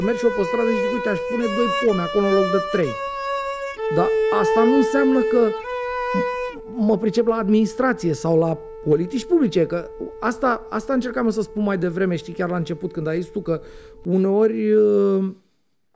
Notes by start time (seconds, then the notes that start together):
0.00 B4
1.41 C#5
1.88 D5
2.83 C#5
3.77 A4
5.63 B4
6.54 A4